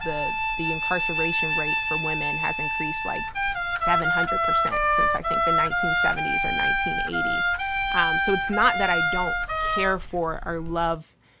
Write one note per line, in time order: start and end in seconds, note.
0.00 3.31 A5
3.35 3.55 G5
3.55 3.78 F5
3.80 4.02 E5
4.02 4.26 F5
4.26 4.71 E5
4.71 5.18 D5
5.23 5.69 E5
5.69 6.16 F5
6.16 7.10 G5
7.12 7.58 F5
7.58 8.52 G5
8.52 9.46 F5
9.48 9.95 D#5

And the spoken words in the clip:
The the incarceration rate for women has increased like seven hundred percent since I think the nineteen seventies or nineteen eighties. Um, so it's not that I don't care for or love